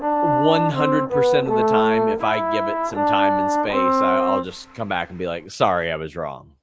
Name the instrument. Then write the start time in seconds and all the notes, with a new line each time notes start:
trombone
0.00 D4
0.73 C4
1.08 B3
1.46 A3
2.19 E4
2.94 D4
3.71 C4